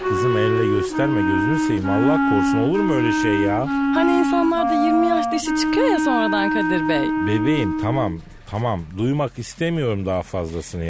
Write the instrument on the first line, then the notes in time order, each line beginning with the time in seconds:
clarinet
0.00 F#4
0.88 D#4
1.79 C#4
2.70 D#4
3.61 C#4
4.54 A#3
5.43 D#4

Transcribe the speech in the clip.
Kızım elle gösterme gözünü seveyim Allah korusun olur mu öyle şey ya? Hani insanlarda 20 yaş dişi çıkıyor ya sonradan Kadir Bey. Bebeğim tamam tamam duymak istemiyorum daha fazlasını ya.